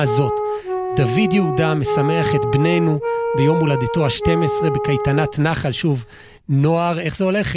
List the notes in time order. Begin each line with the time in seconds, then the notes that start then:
0.00 G#4
0.61 F#4
1.81 G#4
2.99 A#4
4.17 G#4